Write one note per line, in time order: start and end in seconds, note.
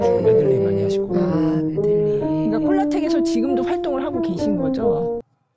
0.00 0.20 A#3
0.22 0.43 A3
0.43 1.08 G3
1.08 1.29 F3
1.29 1.73 D#3
1.76 2.19 G#3
2.20 2.61 D#4
2.61 3.04 D4
3.04 3.47 E4
3.47 4.12 F4
4.13 4.35 E4
4.38 4.57 D4
4.57 4.79 C4
4.81 5.21 A#3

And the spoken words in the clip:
네. 메들리 많이 하시고. 네. 아 메들리. 그러니까 콜라텍에서 지금도 활동을 하고 계신 거죠.